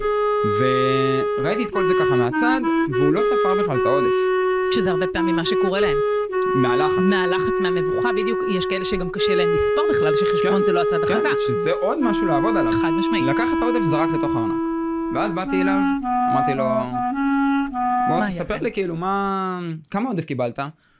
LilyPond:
\new Staff \with { instrumentName = "clarinet" } { \time 4/4 \tempo 4 = 105 gis'2. fis'4 | dis'8 e'8 fis'8 gis'4 fis'4.~ | fis'4 e'8 fis'8 gis'4 fis'4~ | fis'1 |
gis'1~ | gis'4 e'2.~ | e'2. cis'4 | b4 a8 b8 cis'4 b4 | }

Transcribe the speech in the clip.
וראיתי את כל זה ככה מהצד, והוא לא ספר בכלל את העודף. שזה הרבה פעמים מה שקורה להם. מהלחץ. מהלחץ, מהמבוכה, בדיוק, יש כאלה שגם קשה להם לספור בכלל, שחשבון כן, זה לא הצד כן, החזק. שזה עוד משהו לעבוד עליו. חד משמעית. לקח את העודף, זרק לתוך הארנק. ואז באתי אליו, אמרתי לו, בוא תספר? לי כאילו מה, כמה עודף קיבלת?